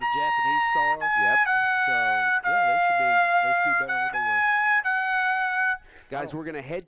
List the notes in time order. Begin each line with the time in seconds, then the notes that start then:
0.00 A#5
1.00 G#5
1.45 F#5
2.43 F5
3.87 F#5
4.13 G#5
4.83 F#5